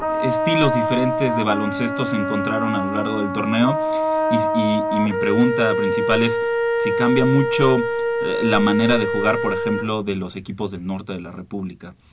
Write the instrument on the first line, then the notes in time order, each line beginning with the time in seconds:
trombone
0.00 D#4
1.48 C#4
3.62 D#4
5.09 A#4